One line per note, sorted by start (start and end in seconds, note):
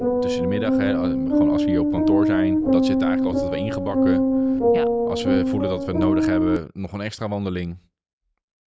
0.00 0.66 B3
0.66 1.29 C4
1.29 1.95 D4
1.96 2.62 D#4
2.65 3.31 C4
3.33 3.93 C#4
3.93 4.59 C4
4.60 5.24 A#3
5.24 5.57 C4
5.57 5.90 C#4
5.94 6.56 D#4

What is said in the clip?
tussen de middag. Hè, eh, gewoon als we hier op kantoor zijn. Dat zit er eigenlijk altijd wel ingebakken. Ja. Als we voelen dat we het nodig hebben, nog een extra wandeling.